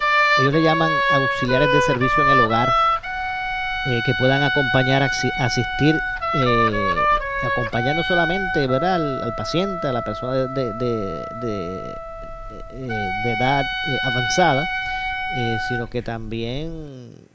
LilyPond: \new Staff \with { instrumentName = "oboe" } { \time 4/4 \tempo 4 = 121 d''4 cis''2 b'4 | d''4 e''4 fis''2~ | fis''1~ | fis''8 e''8 d''8 cis''8 d''8 cis''4 fis''8~ |
fis''4. e''2~ e''8~ | e''1~ | e''2 fis''2~ | fis''1 | }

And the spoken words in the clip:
ellos le llaman auxiliares de servicio en el hogar, eh, que puedan acompañar, asistir, acompañar no solamente ¿verdad? Al, paciente, a la persona de, de eh, de edad eh, avanzada, eh, sino que también